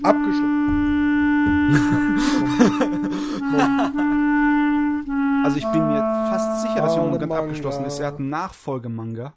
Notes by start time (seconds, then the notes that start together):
0.00 D4
3.36 C#4
3.91 D4
5.03 C#4
5.58 A3